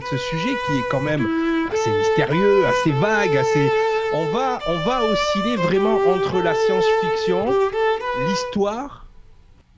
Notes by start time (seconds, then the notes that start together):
0.00 B4
1.18 E4
1.71 A4
2.30 B4
2.88 A4
4.60 D5
5.56 C5
5.74 G4
6.31 A4
7.45 G4
7.72 A4
8.00 B4